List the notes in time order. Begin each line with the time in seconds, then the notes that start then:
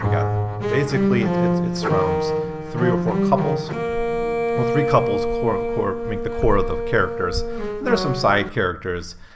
0.01 G#2
0.60 G#3
0.92 G3
1.23 F3
1.88 D#3
2.79 F3
3.11 G3
3.39 D#3
3.71 A#3
7.58 G#3
7.87 F#3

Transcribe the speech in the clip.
We got basically it, it, it surrounds three or four couples. Well, three couples core, core make the core of the characters, and there are some side characters,